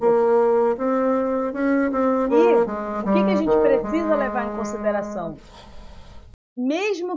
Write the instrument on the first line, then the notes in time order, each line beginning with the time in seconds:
bassoon
0.00 A#3
0.77 C4
1.53 C#4
1.91 C4
2.29 A#3
2.65 G#3
3.04 G3
3.45 D#3
3.82 G#3